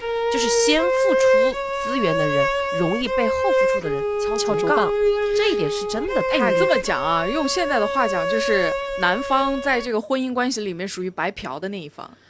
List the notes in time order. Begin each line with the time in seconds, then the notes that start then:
0.00 A#4
0.77 C5
1.52 C#5
3.06 C5
3.81 G#4
6.07 C5
6.84 C#5